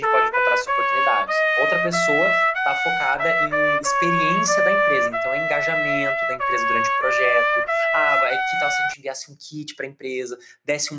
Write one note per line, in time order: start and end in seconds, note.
0.02 0.32 A4
0.32 0.64 B4
0.66 1.27 C#5
1.27 1.91 D#5
1.92 2.54 E5
2.54 3.18 F#5
3.18 3.50 E5
3.51 3.83 D5
3.84 4.47 C#5
4.47 5.11 D5
5.12 6.39 E5
6.39 7.01 C#5
7.01 7.65 D5
7.67 8.28 E5
8.28 8.92 F#5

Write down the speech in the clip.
a gente pode encontrar essas oportunidades. Outra pessoa está focada em experiência da empresa, então é engajamento da empresa durante o projeto. Ah, vai, que tal se a gente enviasse um kit para a empresa, desse um